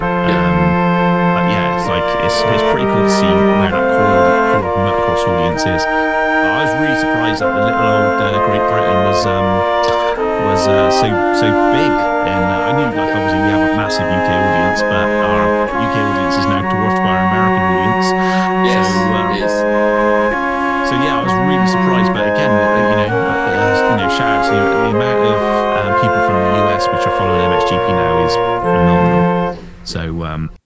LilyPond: <<
  \new Staff \with { instrumentName = "clarinet" } { \time 4/4 \tempo 4 = 65 c''2 d''4 dis''4 | f''4 d''4 g''2 | f''4 dis''4 d''4 dis''4 | f''2 g''4 gis''4~ |
gis''2 ais''2~ | ais''4 gis''2 ais''4 | gis''4 fis''4 f''4 dis''4 | f''8 dis''8 cis''2 c''4 | }
  \new Staff \with { instrumentName = "flute" } { \time 4/4 a'2 ais'2 | c''4 ais'2. | c''2 ais'4 a'8 g'8 | f'4 ais'2 gis'4 |
c''4 cis''2.~ | cis''4 c''4 cis''2 | c''4 ais'4 gis'8 ais'8 c''4~ | c''4. a'8 ais'4 a'4 | }
  \new Staff \with { instrumentName = "trombone" } { \time 4/4 f'2. g'4 | c'4 f'4 dis'2 | c'4 f'2 dis'4 | d'2 dis'2~ |
dis'4 f'4 fis'2~ | fis'8 f'8 dis'4 f'4 fis'8 f'8 | dis'4 cis'8 dis'8 f'8 g'8 gis'8 fis'8 | f'1 | }
  \new Staff \with { instrumentName = "cello" } { \time 4/4 f2 ais8 a8 g4 | a4 ais4 dis'2 | a2 ais4 c'4 | d'4 ais4 dis'4 c'4 |
gis4 cis'4 fis2~ | fis4 gis4 cis'4 fis4 | gis4 ais8 c'8 cis'4 gis4 | a4 ais4 ais,4 f4 | }
>>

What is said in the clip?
Yeah. Um, but yeah, it's like it's it's pretty cool to see where that core audi- core motocross audience is. But I was really surprised that the little old uh, Great Britain was um, was uh, so so big. And uh, I knew like obviously we have a massive UK audience, but our UK audience is now dwarfed by our American audience. yes, so, um, it is. So yeah, I was really surprised. But again, uh, you know, uh, uh, you know, shout out to the, the amount of um, people from the US which are following MXGP now is phenomenal. So um,